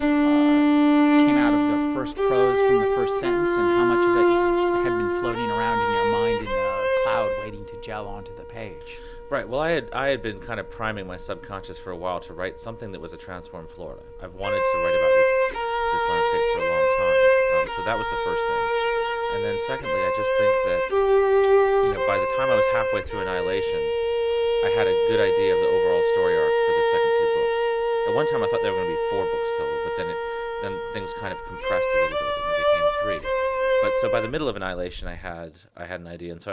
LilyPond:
\new Staff \with { instrumentName = "violin" } { \time 4/4 \tempo 4 = 56 d'2 g'4 f'4~ | f'4 ais'4 c''4 ais'4~ | ais'1~ | ais'4. c''4 ais'4 c''8~ |
c''8 ais'2 c''4 g'8~ | g'8 c''4 ais'2~ ais'8~ | ais'1~ | ais'4. c''8 d''4 c''4 | }